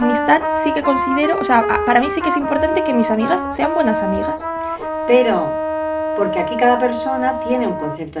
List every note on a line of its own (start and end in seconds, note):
0.00 0.40 D4
0.41 0.81 D#4
0.83 1.21 F4
1.21 1.60 G4
1.60 2.00 G#4
2.02 2.21 G4
2.21 2.41 F4
2.41 3.18 D#4
3.18 3.58 C#4
3.62 4.39 D#4
4.39 4.79 E4
4.81 7.98 D#4